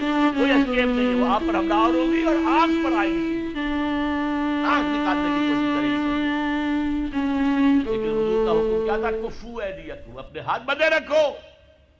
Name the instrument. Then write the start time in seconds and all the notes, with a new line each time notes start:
viola
0.00 D4
0.33 C#4
0.65 B3
1.40 E4
3.54 D4
7.12 C#4
7.85 A3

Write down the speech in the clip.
کوئی اسکیپ نہیں ہے، وہ آپ پر حملہ اور ہوگی اور آنکھ پر آئے گی سیدھی۔ آنکھ نکالنے کی کوشش کرے گی پنجے سے۔ لیکن حضور کا حکم کیا تھا؟ کفو اپنے ہاتھ بدے رکھو۔